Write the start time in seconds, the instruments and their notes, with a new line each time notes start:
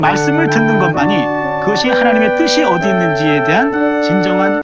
0.00 tuba D3, trombone D4, horn A4, trumpet F#5
0.47 trombone E4, trumpet G5
0.92 tuba D4, trombone F#4, horn D5, trumpet A5
1.41 tuba C#4
1.84 tuba B3, trombone B4, trumpet G5
2.78 tuba C#4, trombone A4, horn E5
3.71 tuba D4, horn D5, trumpet F#5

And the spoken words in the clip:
말씀을 듣는 것만이 그것이 하나님의 뜻이 어디 있는지에 대한 진정한